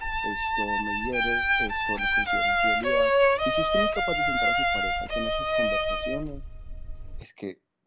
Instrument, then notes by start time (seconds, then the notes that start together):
violin
0.00 A5
1.12 G5
1.69 A5
1.98 G5
2.26 F5
2.83 C#5
3.38 D#5
3.95 F5
5.09 D#5